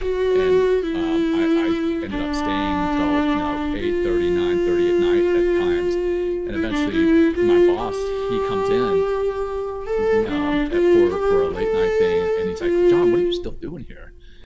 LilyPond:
\new Staff \with { instrumentName = "viola" } { \time 4/4 \tempo 4 = 143 fis'2 e'2~ | e'4 d'2.~ | d'4 f'2.~ | f'2.~ f'8 e'8 |
d'8 e'4 f'4 g'4.~ | g'2.~ g'8 a'8~ | a'8 d'4 f'4 g'4 a'8~ | a'2 f'2 | }